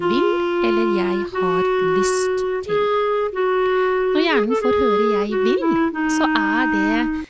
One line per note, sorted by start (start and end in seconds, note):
0.00 1.30 F4
1.31 2.63 F#4
2.65 3.31 G#4
3.32 4.28 F#4
4.28 4.45 G#4
4.47 4.60 A4
4.60 5.26 G#4
5.29 5.58 F#4
5.58 5.91 E4
5.91 7.23 D#4